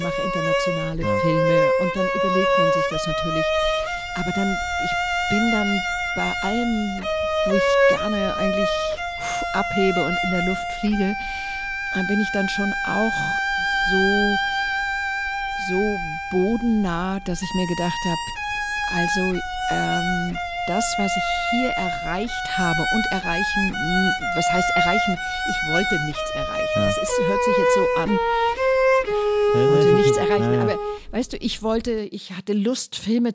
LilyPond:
\new Staff \with { instrumentName = "violin" } { \time 4/4 \tempo 4 = 62 cis''4 c''4 cis''4 dis''4 | f''2.~ f''16 dis''8 cis''16~ | cis''16 dis''4 f''2 g''8.~ | g''1~ |
g''2 ais''4 gis''4 | fis''4 f''2 fis''4 | gis''8 fis''8 f''4 fis''4 dis''4 | b'4 ais'8 c''8 gis'2 | }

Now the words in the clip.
mach internationale ja. Filme und dann überlegt man sich das natürlich. Aber dann, ich bin dann bei allem, wo ich gerne eigentlich abhebe und in der Luft fliege, bin ich dann schon auch so, so bodennah, dass ich mir gedacht habe, also ähm, das, was ich hier erreicht habe und erreichen, was heißt erreichen? Ich wollte nichts erreichen. Ja. Das ist, hört sich jetzt so an. Ich ja, wollte nichts erreichen, ja, aber weißt du, ich wollte, ich hatte Lust, Filme